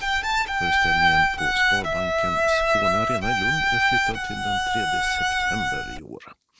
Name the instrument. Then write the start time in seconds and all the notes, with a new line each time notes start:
violin
0.00 G5
0.23 A5
0.47 G5
1.37 F#5
1.84 E5
3.21 G5
4.14 F#5